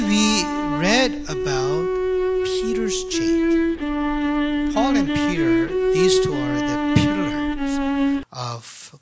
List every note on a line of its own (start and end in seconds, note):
0.00 1.26 D4
1.28 3.13 F#4
3.13 3.76 E4
3.80 4.74 D4
4.74 5.06 C#4
5.06 5.35 D4
5.35 5.67 E4
5.69 6.31 F#4
6.31 7.57 D4
7.57 8.20 C#4